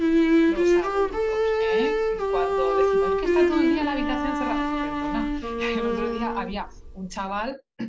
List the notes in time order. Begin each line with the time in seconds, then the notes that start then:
0.00 E4
0.56 F4
0.83 G4
1.13 A4
2.18 G4
3.25 F4
3.52 E4
3.81 D4
5.42 A#3